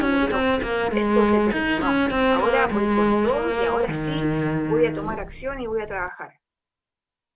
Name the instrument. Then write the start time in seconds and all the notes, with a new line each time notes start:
cello
0.00 C#4
0.31 C4
0.62 A#3
0.91 G#3
1.51 D#4
1.81 C#4
2.10 C4
2.39 A#3
2.71 G#3
3.29 A#3
3.88 D#3